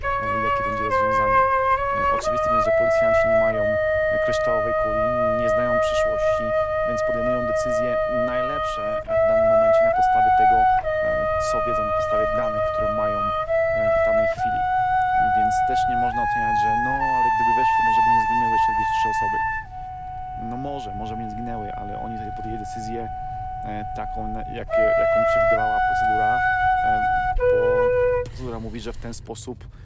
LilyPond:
\new Staff \with { instrumentName = "flute" } { \time 4/4 \tempo 4 = 68 cis''4 c''4 cis''8 dis''8 e''4 | dis''1~ | dis''2~ dis''16 e''4 fis''8.~ | fis''16 dis''2. e''8.~ |
e''16 fis''2 gis''4 a''8.~ | a''2~ a''16 fis''4.~ fis''16~ | fis''1 | e''4 fis''2 b'4 | }